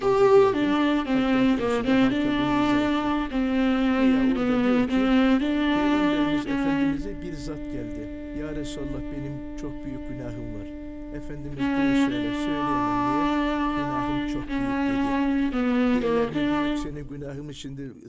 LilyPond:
\new Staff \with { instrumentName = "viola" } { \time 4/4 \tempo 4 = 114 g'4 d'4 c'4 ais8 c'8 | d'2~ d'16 c'4.~ c'16~ | c'16 b4 c'4 d'4.~ d'16~ | d'16 cis'4 d'2~ d'8.~ |
d'1~ | d'2 cis'4 d'4~ | d'2.~ d'8 cis'8~ | cis'4. b4 ais8 d'4 | }